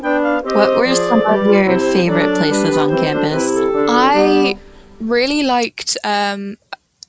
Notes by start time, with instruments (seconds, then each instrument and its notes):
0.00 bassoon B3, clarinet D4 G5, horn D5
0.22 clarinet F5
0.42 bassoon C4, clarinet G4 D#5, horn C5
0.83 bassoon F3, clarinet G#4 D5
1.24 bassoon G3, clarinet G4, horn B4
1.45 clarinet F4
1.61 bassoon C3, clarinet E4 C5
1.68 horn G4
2.04 bassoon F#3, clarinet D4 D5, horn A4
2.48 bassoon G3, horn G4, clarinet B4
2.70 bassoon B3
2.86 bassoon E3, clarinet C4 C5
3.07 bassoon D3, clarinet D4, horn F#4
3.29 bassoon C3, clarinet E4 B4, horn G4
3.52 clarinet A4
3.72 bassoon D3, clarinet D4
3.91 horn F#4
4.01 clarinet C4
4.10 bassoon G3, clarinet B3 G4, horn G4